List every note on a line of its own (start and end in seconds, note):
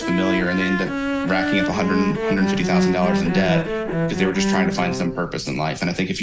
0.00 0.43 E4
0.44 0.87 F4
0.87 1.28 C#4
1.28 1.72 D4
1.73 2.15 G#3
2.15 2.37 A3
2.38 2.60 G3
2.61 3.02 F#3
3.02 3.24 G3
3.27 3.46 F#3
3.46 3.65 E3
3.65 3.87 A3
3.91 4.13 E3
4.13 4.33 F#3
4.33 4.74 G3
4.74 5.18 C3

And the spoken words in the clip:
familiar and they end up racking up 100, $150,000 in debt because they were just trying to find some purpose in life. And I think if